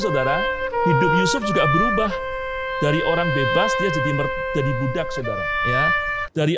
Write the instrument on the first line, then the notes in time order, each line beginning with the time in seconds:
oboe
0.00 C5
0.71 A#4
1.40 D5
2.10 C5
5.23 D5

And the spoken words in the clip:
saudara, hidup Yusuf juga berubah. Dari orang bebas dia jadi jadi budak saudara. Ya, Dari